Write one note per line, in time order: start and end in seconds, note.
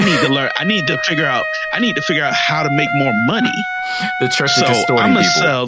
0.00 2.19 D#5
2.22 3.33 F5
3.34 4.44 F#5
4.44 5.56 F5